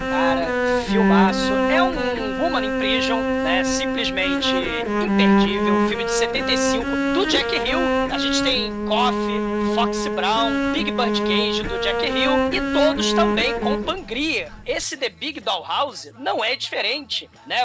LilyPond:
\new Staff \with { instrumentName = "cello" } { \time 4/4 \tempo 4 = 139 c'4 b4 g4 c'4~ | c'8 b8 c'2.~ | c'4.~ c'16 cis'8 c'8 ais8 gis8 g16~ | g8. gis4 ais4 c'4 cis'16~ |
cis'8. dis'16 ais8. c'4 cis'4 gis16~ | gis1 | cis'4 gis2 ais4 | c'4 cis'4 gis4 ais8 gis8 | }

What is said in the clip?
Cara, filmaço. É um Woman in Prison, né? Simplesmente imperdível. Filme de 75 do Jack Hill. A gente tem Coffee, Foxy Brown, Big Bird Cage do Jack Hill e todos também com Pangria. Esse The Big Doll House não é diferente, né?